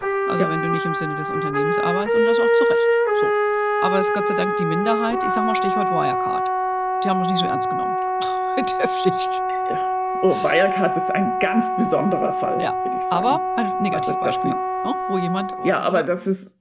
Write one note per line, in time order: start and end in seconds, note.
0.01 1.53 G4
1.53 2.04 G#4
2.05 3.06 A#4
3.06 5.09 G#4
5.11 15.77 F#4